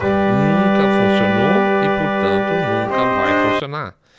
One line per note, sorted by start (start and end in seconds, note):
0.00 2.87 G3
0.00 3.60 G4
0.00 2.89 B4
0.00 2.90 D5
2.89 3.22 C4
2.89 3.60 C5
2.89 3.60 D#5
3.22 3.58 D4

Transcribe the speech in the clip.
Nunca funcionou e, portanto, nunca vai funcionar.